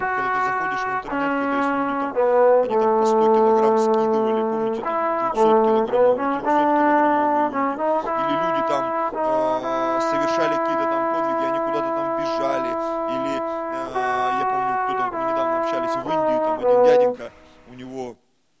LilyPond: \new Staff \with { instrumentName = "trombone" } { \time 4/4 \tempo 4 = 112 fis'2 cis'2 | b4 a2.~ | a4 e'4 a4 b8 cis'8 | d'2 cis'8 dis'8 e'4~ |
e'4 dis'4 e'2~ | e'1~ | e'2 fis'2~ | fis'16 e'4.~ e'16 dis'4 b4 | }